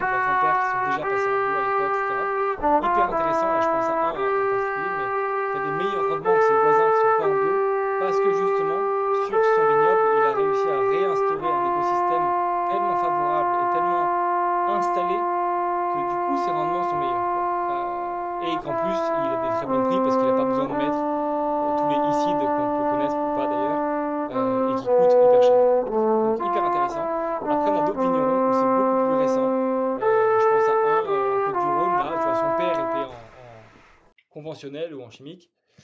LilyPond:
\new Staff \with { instrumentName = "trombone" } { \time 4/4 \tempo 4 = 58 fis'4 g'4. d'16 f'16 e'4 | g'2 a'4 g'4~ | g'4 a'4 g'4 f'4~ | f'1~ |
f'2 e'4 c'4 | d'2.~ d'8 c'8 | b4 a8 f'8 e'8 d'8 c'4~ | c'4 a'4 g'8 f'8 e'4 | }